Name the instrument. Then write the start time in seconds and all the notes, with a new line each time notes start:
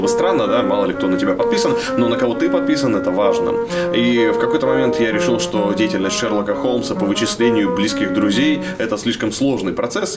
bassoon
0.00 A#3
0.43 C4
0.92 C#4
1.37 A#3
1.84 C4
2.30 C#4
3.20 A#3
3.67 F3
4.14 A#3
4.62 D#3
5.10 F3
5.53 F#3
6.00 G#3
6.46 C#3
6.94 F#3
7.13 G#3
7.39 A#3
7.63 B3
7.85 C#4
8.32 F#3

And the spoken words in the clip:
бы странно, да, мало ли кто на тебя подписан, но на кого ты подписан, это важно. И в какой-то момент я решил, что деятельность Шерлока Холмса по вычислению близких друзей– это слишком сложный процесс,